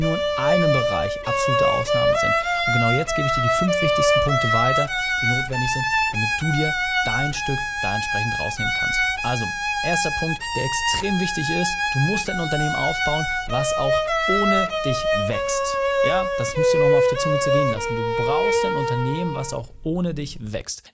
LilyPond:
\new Staff \with { instrumentName = "violin" } { \time 4/4 \tempo 4 = 98 d''2 cis''4 d''8 e''8 | f''4 e''4 d''4 e''4 | fis''4 a''4 gis''8 fis''4. | gis''2 fis''4 gis''4~ |
gis''4 ais''4 gis''2 | fis''2 dis''4 e''4 | dis''4 cis''2 b'4 | cis''4 ais'2. | }